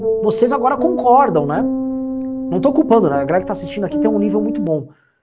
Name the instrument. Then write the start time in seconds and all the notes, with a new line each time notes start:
tuba
0.00 A3
0.76 B3
1.54 C4
3.12 C#4
3.90 D4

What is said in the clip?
vocês agora concordam, né? Não estou culpando, né? A galera que está assistindo aqui tem um nível muito bom.